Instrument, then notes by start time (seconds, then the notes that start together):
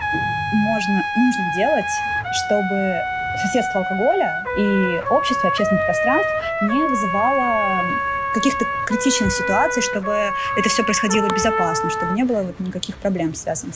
trumpet
0.00 G#5
2.24 F#5
4.45 B4
5.04 C#5
5.57 D#5
6.41 E5
6.68 C#5
8.89 B4
10.03 C#5
11.09 A4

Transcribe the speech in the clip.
можно, нужно делать, чтобы соседство алкоголя и общество, и общественных пространств не вызывало каких-то критичных ситуаций, чтобы это все происходило безопасно, чтобы не было вот никаких проблем, связанных